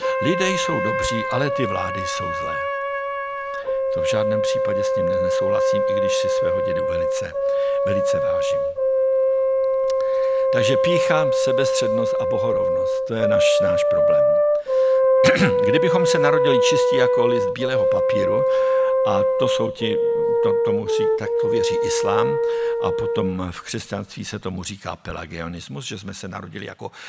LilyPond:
\new Staff \with { instrumentName = "horn" } { \time 4/4 \tempo 4 = 82 c''2 cis''2~ | cis''4 c''2.~ | c''2 cis''2 | c''1~ |
c''2 d''2 | c''4 b'2. | c''2. ais'4~ | ais'8 a'8 ais'2. | }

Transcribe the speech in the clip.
lidé jsou dobří, ale ty vlády jsou zlé. To v žádném případě s ním nesouhlasím, i když si svého dědu velice, velice vážím. Takže pícha, sebestřednost a bohorovnost, to je náš, náš problém. Kdybychom se narodili čistí jako list bílého papíru, a to jsou ti, to, tomu, tak to věří islám a potom v křesťanství se tomu říká pelagionismus, že jsme se narodili jako